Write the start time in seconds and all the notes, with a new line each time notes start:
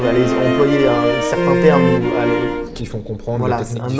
0.00 A3 C4 F4 D#5
0.67 A#3 D4 D5
1.02 A#4
1.17 D#4
1.33 F3 F4 C5
1.68 C4 A4
2.00 A#3 D4 F4 A#4